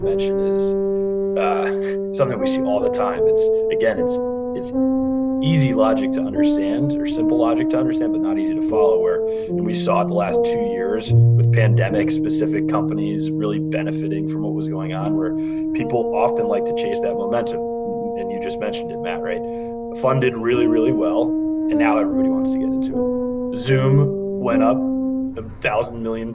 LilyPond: \new Staff \with { instrumentName = "tuba" } { \time 4/4 \tempo 4 = 76 g2. c'8 b8 | a4 b4 c'2 | d'4 dis'2 a4 | f4 ais4 ais,4 dis4~ |
dis2. dis'4 | ais1~ | ais2 dis'4. d'8 | c'4 b4 g4 c'4 | }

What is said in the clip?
mentioned is uh, something we see all the time. It's again, it's it's easy logic to understand or simple logic to understand, but not easy to follow. Where and we saw it the last two years with pandemic specific companies really benefiting from what was going on, where people often like to chase that momentum. And you just mentioned it, Matt, right? Funded really, really well. And now everybody wants to get into it. Zoom went up a thousand million